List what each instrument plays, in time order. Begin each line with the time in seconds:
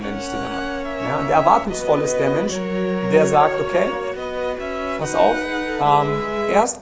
0.00 cello A#3, viola C#4, violin C#5 F#5
0.84 violin E5
1.67 cello B3, viola F#4, violin B4 D#5
2.49 cello F#3, violin A#4 C#5
3.32 cello A#3, violin C#5
4.14 cello B3, violin B4 D#5
4.59 cello C#4, violin E5
5.01 cello D#4, violin F#5
5.42 viola G#4
5.65 viola A4
5.83 cello G#3, viola G#4, violin E5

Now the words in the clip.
nenne ich den immer. Ja. Der Erwartungsvolle ist der Mensch, der sagt, okay, pass auf, ähm, erst